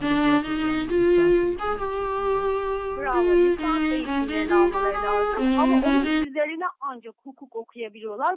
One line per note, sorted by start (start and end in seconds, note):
0.01 0.43 D4
0.43 0.88 D#4
0.88 1.55 F4
1.59 1.78 G#4
1.78 3.12 G4
3.12 3.57 F4
3.58 4.03 D#4
4.05 4.27 C#4
4.28 4.49 D#4
4.49 4.71 F4
4.73 4.94 G4
4.94 5.37 G#4
5.37 5.82 C4
5.82 6.03 C#4
6.03 6.24 D#4